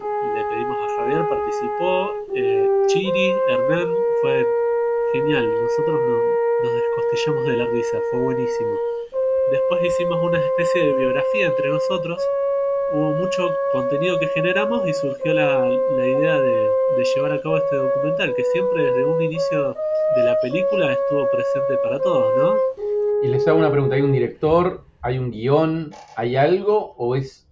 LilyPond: \new Staff \with { instrumentName = "horn" } { \time 4/4 \tempo 4 = 79 gis'2. g'4 | c''4 ais'2.~ | ais'1 | c''1 |
cis''1 | c''2. cis''4 | b'4. cis''8 dis''4 cis''4~ | cis''4 c''4 gis'2 | }